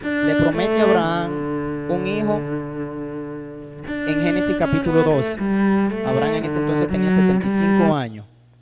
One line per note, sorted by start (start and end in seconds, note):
0.03 0.53 D4
0.53 1.01 A3
1.01 3.83 D3
3.87 4.61 D4
4.61 4.84 C#4
4.84 5.10 B3
5.12 5.37 A3
5.39 5.90 G3
5.90 6.41 A3
6.41 6.89 D3
6.89 7.40 F#3
7.43 7.92 G3